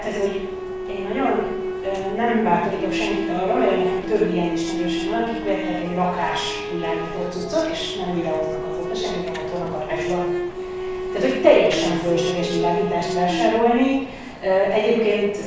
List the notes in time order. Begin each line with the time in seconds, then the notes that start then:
0.00 F#4
2.79 E4
3.38 F#4
4.02 E4
5.27 D#4
5.85 G#4
7.74 F#4
9.89 F4
10.52 F#4
11.73 E4
12.05 F#4
12.36 G#4
12.99 F#4
13.29 E4